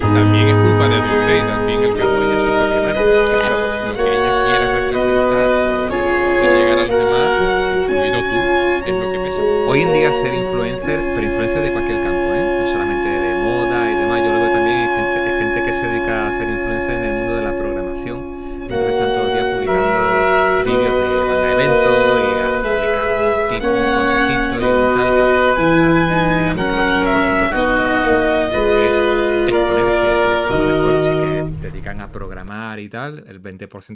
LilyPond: <<
  \new Staff \with { instrumentName = "violin" } { \time 4/4 \tempo 4 = 61 gis'2 dis''2 | fis''4 dis''4 cis''4 fis''4 | gis''4 ais''2 gis''4~ | gis''1~ |
gis''2. fis''4 | e''4 dis''2 e''4 | fis''4 dis''4 gis''4 fis''8 e''8 | dis''2 d''4 dis''4 | }
  \new Staff \with { instrumentName = "oboe" } { \time 4/4 dis'2 ais'4 b'4 | cis''4 b'4 gis'4 ais'4 | cis''1~ | cis''1~ |
cis''1 | ais'4 b'2. | cis''4 b'2 ais'4 | fis'4 b'4 ais'2 | }
  \new Staff \with { instrumentName = "viola" } { \time 4/4 b2 dis'4 gis'4 | fis'2 f'4 fis'4~ | fis'8 f'8 fis'2 f'4~ | f'1~ |
f'2. fis'4~ | fis'2. gis'4 | cis'4 fis'4 e'8 dis'8 cis'4 | dis'4 f'2 fis'4 | }
  \new Staff \with { instrumentName = "tuba" } { \time 4/4 gis,4 gis4 g4 gis4 | ais4 b4 cis'8 b8 ais8 fis8 | cis'4 fis8 gis8 ais8 fis8 cis'4~ | cis'1~ |
cis'2. ais4 | fis4 b4 ais4 gis4 | ais4 b4 e4 fis4 | b8 ais8 gis4 ais4 dis4 | }
>>